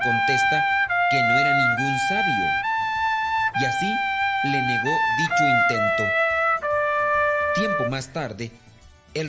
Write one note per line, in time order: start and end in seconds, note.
0.00 0.88 G5
0.88 1.77 F5
1.77 2.63 G5
2.63 3.51 A5
3.53 4.85 G5
4.85 5.29 A5
5.30 5.73 F5
5.73 6.61 E5
6.62 7.94 D5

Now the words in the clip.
contesta que no era ningún sabio. Y así le negó dicho intento. Tiempo más tarde, el